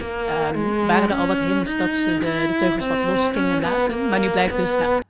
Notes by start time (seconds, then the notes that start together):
0.00 A#3
0.54 G#3
1.10 C#4
1.65 D#4
2.24 E4
2.79 C4
3.34 C#4
3.62 B3
3.90 A#3
4.50 B3